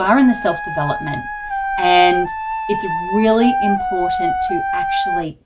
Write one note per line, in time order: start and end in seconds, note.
0.00 1.50 G#5
1.50 2.24 G5
2.24 3.36 A5
3.40 3.77 G5
3.77 4.47 F#5
4.47 5.22 G5